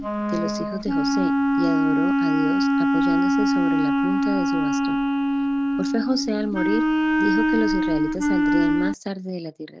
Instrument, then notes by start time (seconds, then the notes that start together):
clarinet
0.00 G#3
0.86 C#4
6.53 D#4
8.17 D4